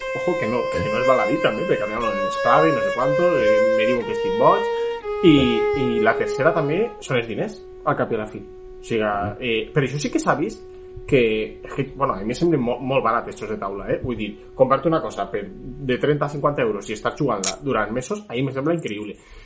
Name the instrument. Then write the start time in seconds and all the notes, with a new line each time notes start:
violin
0.00 C5
2.00 C#5
3.00 C5
4.01 A#4
5.00 G#4
7.00 F#4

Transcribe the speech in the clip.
ojo, que no, que no és baladí també, perquè al final en esclave, no sé quantos, eh, me diuen que estic boig. I, I la tercera també són els diners, al cap i a la fi. O sigui, eh, per això sí que s'ha vist que, que, bueno, a mi em semblen molt, molt barats estos de taula, eh? Vull dir, comprar-te una cosa per, de 30 a 50 euros i estar jugant-la durant mesos, a mi em sembla increïble.